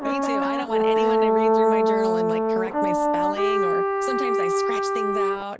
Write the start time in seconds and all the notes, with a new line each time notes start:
0.00 C#4
0.67 A3
2.72 D4
3.36 G4